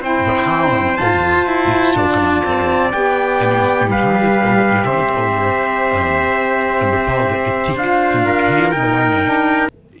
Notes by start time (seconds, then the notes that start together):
0.00 C4 E4 C5 G5
0.95 F4 A5
1.46 E4
1.94 D4 D5
2.44 C4
2.92 B3 G4 G5
3.87 G3 B4 F5
4.84 C4 C5 E5
7.75 D4 F4 F5
8.25 A#4
8.71 D#4 G5
9.22 D4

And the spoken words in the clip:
verhalen over dit zogenaamde oeuvre. En u, u had het over, je had het over um, een bepaalde ethiek, vind ik heel belangrijk.